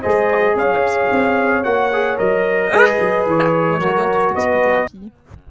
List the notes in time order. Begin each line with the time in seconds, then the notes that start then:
0.00 G#3 G#4 C5 D#5
0.55 C#4 C#5 F5
1.10 C4
1.63 A#3 F#4 F#5
1.92 G#4
2.17 F#3 A#4 D#5
2.71 G#3 G#4 B4
3.00 F#3
3.26 E3 C#5
3.79 F#3 F#4 A#4
4.34 B3 B4 D#5